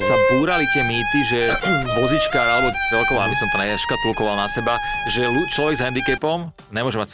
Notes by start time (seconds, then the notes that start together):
0.00 C5
0.47 G5
0.92 G#5
1.39 G5
1.61 F5
1.85 D#5
2.30 F5
2.73 G5
3.19 G#5
3.67 A#5
4.13 G#5
5.98 G5